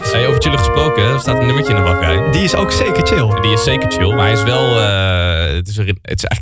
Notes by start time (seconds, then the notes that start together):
0.00 G3 G4 A#4 D#5
0.23 A3
0.42 A#3 F4 D5
1.24 C4 D#4 G#4 D#5
1.63 C#4 F5
2.03 G3 A#4 D#5
2.46 G#3 C4 G#4
2.75 A#4
2.85 A3 C5 F5
3.26 A#3 F4 A#4 C#5
3.66 C4 D#4 D#5
3.87 G#4
4.09 C#4 F5
4.48 A#3 A#4 F#5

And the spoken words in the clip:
Hey, over chillen gesproken, er staat een nummertje in de wachtrij. Die is ook zeker chill. Die is zeker chill, maar hij is wel, eh, het, is een, het is eigenlijk